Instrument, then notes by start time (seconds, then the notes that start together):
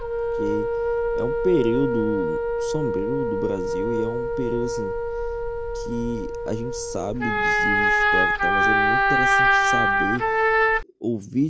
oboe
0.00 A#4
7.19 G#4
8.38 G4
10.19 A4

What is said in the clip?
Porque é um período sombrio do Brasil e é um período assim que a gente sabe dos livros de história e tal, mas é muito interessante saber ouvir